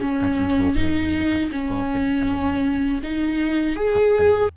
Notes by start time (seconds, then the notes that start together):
0.00 C#4
0.75 D#4
1.51 C#4
3.03 D#4
3.76 G#4